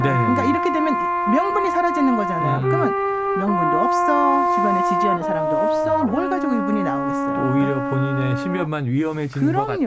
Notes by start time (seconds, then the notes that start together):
0.00 F4
2.61 G4
3.46 F4
5.20 D#4
6.08 C#4